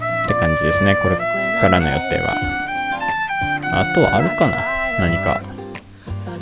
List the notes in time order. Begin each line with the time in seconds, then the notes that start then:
0.00 E5
0.28 D5
1.19 E5
1.80 F#5
2.67 G5
2.99 A5
3.28 G5
3.62 F#5
4.19 E5